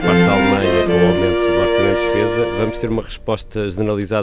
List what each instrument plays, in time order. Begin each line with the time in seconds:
0.00 cello F3, viola C4, violin A4 F5
0.30 cello G3, violin A#4
0.59 cello A3, viola F4, violin C5 D#5
0.86 cello F3, violin A4 D5
1.15 cello A#3, violin A#4